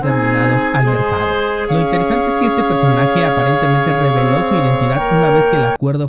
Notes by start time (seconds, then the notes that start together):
0.00 C4 D#4 G#4 G#5
0.80 G#3 G#4 C5
1.67 C#4 C#5 F5
4.13 C4
4.94 A#3 A#4 G5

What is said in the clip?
terminados al mercado. Lo interesante es que este personaje aparentemente reveló su identidad una vez que el acuerdo